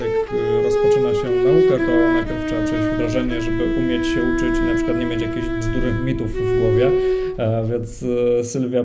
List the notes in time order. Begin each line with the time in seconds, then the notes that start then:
0.00 A4
0.27 G#4
1.25 F#4
1.77 E4
2.26 D#4
3.29 E4
6.33 F#4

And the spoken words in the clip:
jak e, rozpoczyna się naukę, to najpierw trzeba przejść wdrożenie, żeby umieć się uczyć i na przykład nie mieć jakichś bzdurnych mitów w głowie, więc Sylwia